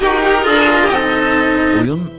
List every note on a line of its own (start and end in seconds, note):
0.00 0.46 D#4
0.00 0.43 G4
0.00 0.92 A#4
0.00 1.85 D#5
0.43 0.90 D4
0.43 0.89 F4
0.90 1.83 C4
0.90 1.85 D#4
0.90 1.84 A4